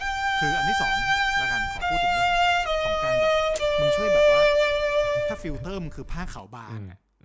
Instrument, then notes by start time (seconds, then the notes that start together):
violin
0.00 G5
1.81 F5
2.65 D#5
3.59 D5